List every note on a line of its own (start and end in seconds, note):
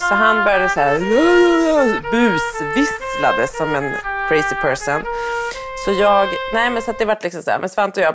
0.00 0.50 F4
0.50 0.76 G4
0.76 0.99 A4
0.99 1.74 A#4
1.76 2.01 A4
2.03 2.53 A#4
2.53 3.00 A4
3.00 3.50 C5
3.53 3.78 A#4
3.80 4.03 G#4
4.03 4.78 G4
4.80 5.03 G#4
5.03 5.53 A#4
5.53 7.04 C5